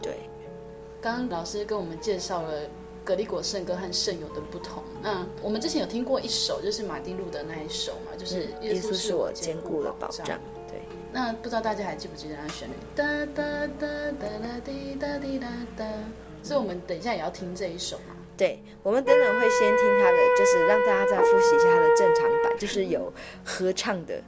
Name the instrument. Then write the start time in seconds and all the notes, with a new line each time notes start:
horn
0.01 A4
19.06 B4
21.18 A#4